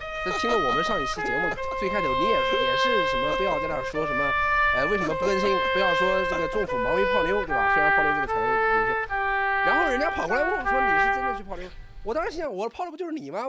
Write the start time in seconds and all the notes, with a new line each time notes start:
0.00 D#5
1.16 G#4
1.56 C5
3.93 D5
5.09 C5
6.67 B4
7.48 G4
8.27 A4
9.09 G4
10.28 F#4
10.64 G4